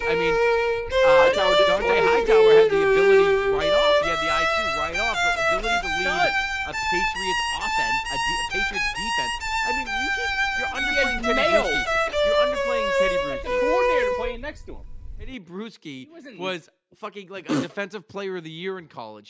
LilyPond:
\new Staff \with { instrumentName = "violin" } { \time 4/4 \tempo 4 = 134 ais'2 c''4 d''4 | ais'4 a'4 g'2 | d''4 e''2 g''8 f''8 | e''8 f''8 g''2 a''4 |
ais''4 a''4 ais''4 g''8 gis''8 | ais''4 a''4 g''2 | fis''4 e''4 fis''8 e''8 d''4 | cis''2 b'2 | }